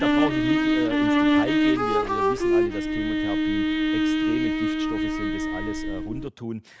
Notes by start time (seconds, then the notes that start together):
0.00 D4
0.28 D#4
0.90 D4
1.46 D#4
1.76 G#4
2.07 G4
2.40 F4
2.70 D#4